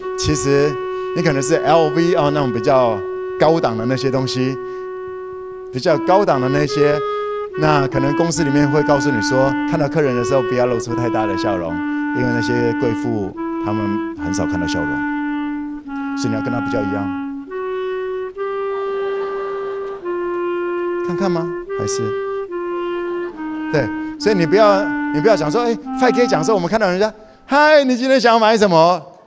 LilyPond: \new Staff \with { instrumentName = "clarinet" } { \time 4/4 \tempo 4 = 72 fis'1~ | fis'2. e'8 fis'8 | gis'4 fis'8 e'8 d'2 | fis'4 e'4 d'2 |
e'4 d'2 cis'4~ | cis'4 fis'4 g'2 | f'2 g'4 f'4 | dis'4 d'2 c'4 | }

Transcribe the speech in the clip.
其实 你可能是 LV 哦，那种比较 高档的那些东西。比较高档的那些，那可能公司里面会告诉你说，看到客人的时候不要露出太大的笑容，因为那些贵妇他们很少看到笑容，所以你要跟他比较一样。看看吗？还是？对，所以你不要你不要讲说，哎，5K 讲说我们看到人家，嗨，你今天想要买什么？